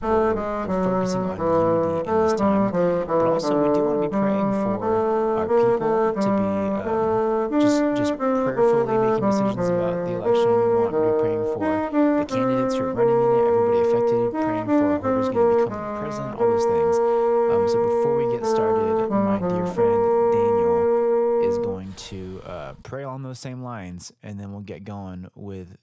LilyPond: \new Staff \with { instrumentName = "bassoon" } { \time 4/4 \tempo 4 = 88 a8 gis8 fis4 e4 a8 g8 | f8 e8 d4 g4 a4 | ais8 a8 g4 a4 d'4 | c'8 ais8 a8 g8 f4 ais4 |
dis4 dis'8 d'8 c'4 ais4~ | ais4 dis'8 d'8 c'8 ais8 gis4 | ais2. a4 | g8 f8 ais2. | }